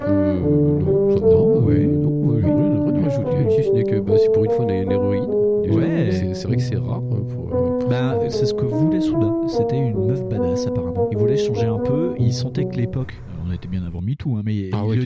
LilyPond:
\new Staff \with { instrumentName = "tuba" } { \time 4/4 \tempo 4 = 148 d'4 d4 g4 a4 | d2 d'4. cis'8 | b8 a8 g4 a4 ais4 | b4 gis4 e4 fis4 |
b,2~ b,8 b4. | ais8 gis4 dis'4 e'4 ais8~ | ais8 fis4 b4. ais8 gis8~ | gis8 ais8 b4 b,4 fis4 | }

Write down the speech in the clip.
Euh, Non ça va. Non ouais. non rien, rien à rajouter. Si ce n'est que bah, si pour une fois on a une héroïne. Déjà, ouais. C'est vrai que c'est rare pour. pour bah c'est ce que voulait Souda. C'était une meuf badass apparemment. Il voulait changer un peu. Il sentait que l'époque, euh, on était bien avant MeToo, hein, mais ah il le